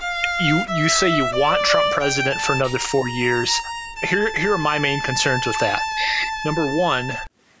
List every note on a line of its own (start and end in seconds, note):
0.00 0.66 F5
0.67 1.32 E5
1.32 1.98 D5
2.00 2.30 G5
2.30 2.63 A5
2.64 3.96 A#5
3.96 7.25 A5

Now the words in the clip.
you you say you want Trump president for another four years. Here here are my main concerns with that. Number one,